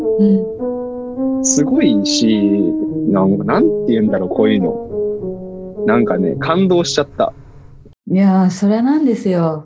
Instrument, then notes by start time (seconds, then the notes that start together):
tuba
0.00 A3
0.58 B3
1.16 C4
1.74 D4
2.31 D#4
2.88 D#3
3.49 G#3
4.06 C#4
4.34 C4
4.59 A#3
4.90 G#3
5.21 F#3
5.75 G#3
6.35 C#3